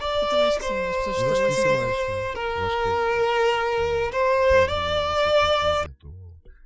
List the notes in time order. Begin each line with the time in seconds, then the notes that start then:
0.00 D5
0.61 C5
2.35 A#4
4.12 C5
4.68 D5